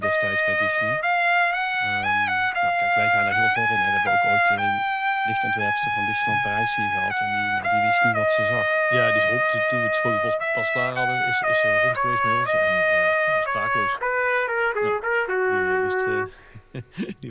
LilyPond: \new Staff \with { instrumentName = "trumpet" } { \time 4/4 \tempo 4 = 118 dis''2 f''4 fis''4 | gis''8 fis''8 f''4. fis''8 gis''4 | f''4 g''2 gis''4~ | gis''2 fis''4 f''4 |
dis''1~ | dis''8 e''4 fis''4 dis''4 cis''8~ | cis''8 dis''2 cis''4 b'8~ | b'8 ais'8 gis'8 ais'8 fis'2 | }